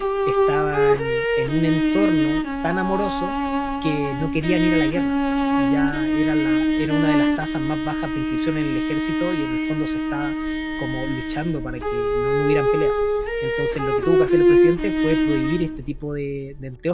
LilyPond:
\new Staff \with { instrumentName = "viola" } { \time 4/4 \tempo 4 = 122 g'4. gis'8 ais'4 dis'4~ | dis'4 cis'2.~ | cis'4 dis'4 cis'2 | dis'2 d'4 dis'4~ |
dis'1~ | dis'1 | gis'2. ais'4 | gis'8 fis'8 f'4 dis'2 | }